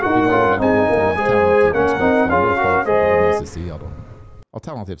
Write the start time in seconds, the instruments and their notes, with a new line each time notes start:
0.00 tuba D#4, trombone F#4, horn A#4, trumpet F#5
0.30 tuba C#4, trombone F4
0.58 tuba C4, trombone D#4, horn G#4, trumpet G#5
0.87 tuba A#3, horn A#4
1.15 tuba G#3, trombone G#4, horn C5
1.73 tuba A#3, trombone C#4, horn A#4, trumpet F#5
1.99 tuba C4, trombone D#4
2.28 tuba C#4, trombone F4, horn G#4, trumpet F5
2.57 trombone F#4, horn A#4
2.84 tuba G#3, trombone G#4, horn C5, trumpet D#5